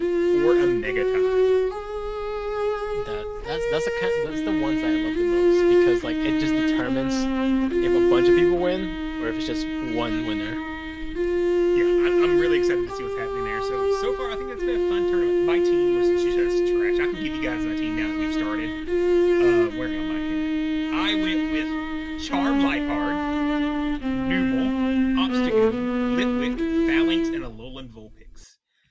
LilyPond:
\new Staff \with { instrumentName = "viola" } { \time 4/4 \tempo 4 = 70 f'4 fis'4 gis'2 | ais'4 dis'4 f'4 dis'4 | c'4 f'4 dis'2~ | dis'4 f'2 g'4~ |
g'4 f'2. | dis'2 f'4 dis'4~ | dis'2 cis'8 d'4. | c'4. b16 a16 b4 e'4 | }